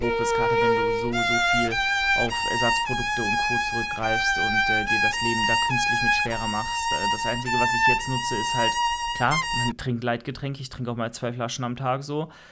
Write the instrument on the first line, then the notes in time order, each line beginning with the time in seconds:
violin
0.01 A#4
1.12 F5
1.71 G5
2.30 A#5
2.85 G#5
4.03 G5
4.86 G#5
5.12 A#5
5.70 G#5
6.30 A#5
7.45 A5
7.99 A#5
9.31 C6
9.42 A#5